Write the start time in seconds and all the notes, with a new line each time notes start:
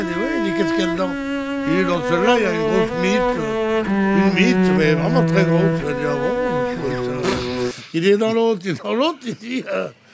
0.00 E4
0.97 C#4
1.94 B3
2.41 A3
2.88 B3
3.36 A3
3.86 G3
4.32 F#3
4.82 E3
5.82 B3
6.76 B2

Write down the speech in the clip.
Il dit Oui, il dit Qu'est-ce qu'il y a dedans? Il dit Dans celle-là, il y a une grosse mythe. euh, Une mythe, mais vraiment très grosse. Il a dit Ah bon Il dit Dans l'autre, il dit, dans l'autre, il dit euh,